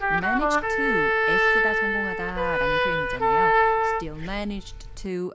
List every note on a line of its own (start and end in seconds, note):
0.00 0.21 G4
0.22 0.39 F#4
0.39 0.61 D4
0.62 2.32 A4
2.36 3.20 B4
3.20 4.05 A4